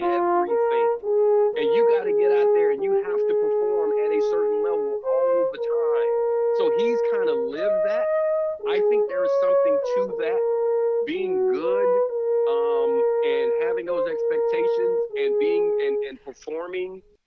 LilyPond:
\new Staff \with { instrumentName = "horn" } { \time 4/4 \tempo 4 = 119 f'4 ais'4 gis'4 ais'4 | gis'4. g'8 gis'2~ | gis'2 c''4 ais'4~ | ais'2. dis''4~ |
dis''4 gis'4 cis''4. b'8 | ais'2 fis'4 b'4 | ais'2.~ ais'8 c''8 | ais'2 gis'2 | }